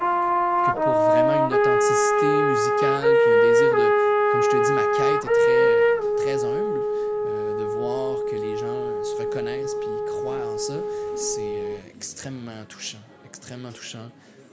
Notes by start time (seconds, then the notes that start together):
0.00 F4
0.76 D#4
1.50 G#4
3.01 A#4
3.72 G#4
5.26 A#4
5.99 G#4